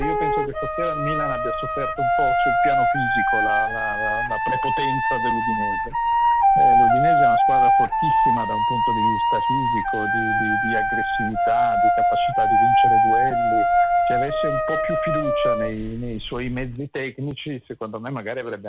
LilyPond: \new Staff \with { instrumentName = "flute" } { \time 4/4 \tempo 4 = 122 gis'4 dis''2. | f''2 g''4. gis''8~ | gis''8. a''2.~ a''16 | ais''4 g''4 f''4 g''4 |
a''4 ais''2. | g''2. f''4~ | f''4 g''2 f''4~ | f''4 dis''2 d''4 | }